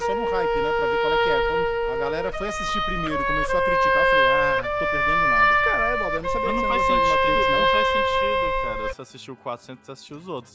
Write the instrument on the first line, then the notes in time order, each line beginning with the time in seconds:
oboe
0.00 A#4
2.32 D#5
3.10 C#5
3.47 C5
4.62 D5
6.23 C5